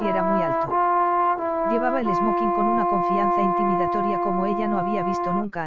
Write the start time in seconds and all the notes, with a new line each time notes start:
0.00 E4
0.70 F4
1.37 E4
2.04 F4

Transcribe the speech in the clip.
y era muy alto. Llevaba el smoking con una confianza intimidatoria como ella no había visto nunca